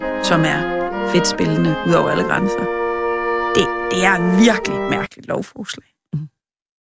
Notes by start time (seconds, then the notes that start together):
0.00 G#3 C4 D#4 G#4
0.21 G3
0.45 F3 F4
0.90 G3 A#3 A#4
1.14 D#4
1.37 G#3 C5
1.61 C4 G#4
1.85 A3 F4 C5
2.07 F#4
2.31 A#3 F4 A#4 D5
4.16 A3
4.59 G3 G4 E5